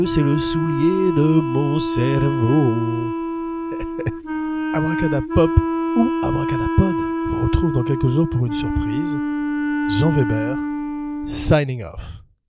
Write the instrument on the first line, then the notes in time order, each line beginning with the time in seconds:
clarinet
0.00 E4
4.22 D#4
5.26 E4
8.44 D4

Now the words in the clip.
C'est le soulier de mon cerveau. Abracadapop ou Abracadapod vous retrouve dans quelques jours pour une surprise. Jean Weber, signing off.